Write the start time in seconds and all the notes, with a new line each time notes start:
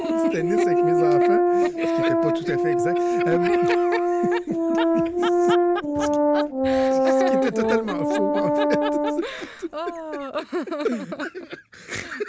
0.00 E4
0.37 F4
1.73 E4
2.41 F4
4.48 E4
5.11 F4
5.81 D4
6.50 C4
7.50 A3
7.88 D4